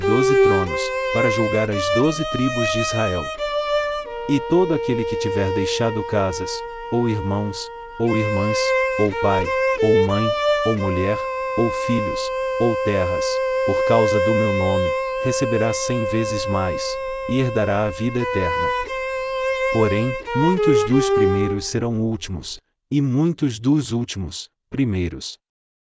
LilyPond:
\new Staff \with { instrumentName = "violin" } { \time 4/4 \tempo 4 = 89 g'4 c''4. d''8 dis''4~ | dis''4 d''4 ais'2~ | ais'1 | c''4. ais'8 c''8 a'8 d''4 |
c''1~ | c''1~ | c''2. b'4 | c''2 ais'8 gis'8 g'4 | }